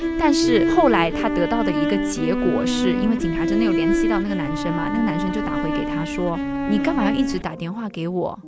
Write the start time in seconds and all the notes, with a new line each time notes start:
0.00 E4
1.11 D4
2.16 B3
3.20 E4
4.26 D4
6.32 C#4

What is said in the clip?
但是后来他得到的一个结果是，因为警察真的有联系到那个男生嘛，那个男生就打回给他说。你干嘛要一直打电话给我？